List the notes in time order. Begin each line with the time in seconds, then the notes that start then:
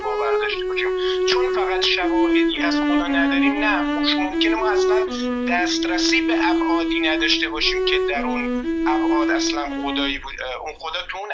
0.00 G#4
0.51 F#4
2.02 E4
2.56 D4
3.04 C#4
3.54 D4
4.32 E4
4.58 F#4
5.07 B3
5.58 E4
7.62 F#4
8.14 B3
8.63 E4
9.65 C#4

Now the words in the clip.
باور داشته باشیم؟ چون فقط شواهدی از خدا نداریم نه. خوش ممکنه ما اصلا دسترسی به ابعادی نداشته باشیم که در اون ابعاد اصلا خدایی بود اون خدا تو اون